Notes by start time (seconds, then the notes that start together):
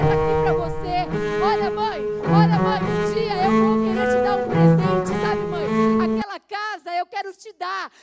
0.00 D#3
1.12 G#3
2.26 E3
2.56 F#3
2.85 G#3
3.43 A3
3.94 B3
4.53 E3
4.81 F#3
5.10 G#3
5.66 A3